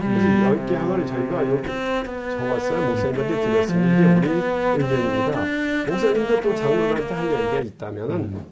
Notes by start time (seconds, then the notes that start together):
0.00 G3
0.54 C3
1.67 C4
2.05 B3
3.16 A3
3.68 F3
4.25 B3
4.80 C4
5.33 D4
5.88 C4
6.15 A#3
6.42 A3
6.98 A#3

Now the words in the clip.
그래서 음. 10개 항을 저희가 여기 적었어요. 목사님한테 드렸습니다. 이게 우리 의견입니다. 목사님도 또 장로들한테 할 얘기가 있다면은 음.